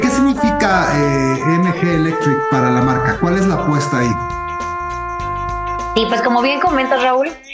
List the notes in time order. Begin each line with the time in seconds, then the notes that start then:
0.00 C#4
0.37 D4
0.70 E4
1.39 F4
1.77 G4
2.10 A4
3.17 G4
3.55 F4